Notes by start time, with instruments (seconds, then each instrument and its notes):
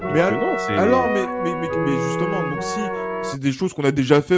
0.00 tuba F#3, trombone F#4, horn A#4, trumpet E5
0.82 tuba B3, horn B4, trumpet D#5
1.26 trumpet C#5
1.69 tuba E3, trombone G#4
2.53 tuba F#3, trombone F#4, horn A#4
2.95 trombone E4